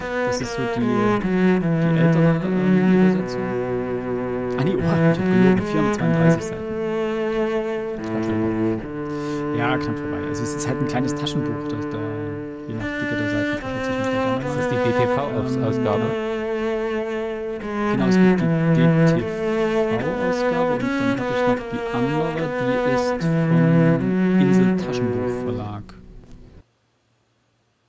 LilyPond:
\new Staff \with { instrumentName = "cello" } { \time 4/4 \tempo 4 = 75 b8 ais8 gis8 fis8 e4 fis4 | b,2 e8 fis8 gis8 e8 | a2 a,4 d4~ | d1 |
d'4 c'4 b4 a4~ | a2 gis8 fis8 e4 | a4 b4 cis'8 b8 ais4 | b4 e4 fis4 b,4 | }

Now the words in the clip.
Das ist so die, die ältere ähm, Übersetzung. Ah nee, oh, ich habe gelogen, 432 Seiten. Knapp vorbei. Ja, knapp vorbei. Also es ist halt ein kleines Taschenbuch, das da, je nach Dicke der Seiten verschätze ich mich da gerne mal. Das ist die DTV-Ausgabe. Ähm, genau. genau, es gibt die DTV-Ausgabe und dann habe ich noch die andere, die ist vom Insel Taschenbuch Verlag.